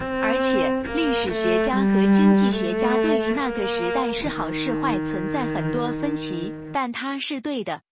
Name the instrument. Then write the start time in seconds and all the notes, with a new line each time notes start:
cello
0.00 C4
0.86 A#3
1.29 A3
1.71 G3
2.52 A3
3.35 A#3
4.24 D#3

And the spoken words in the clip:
而且历史学家和经济学家对于那个时代是好是坏存在很多分歧。但他是对的。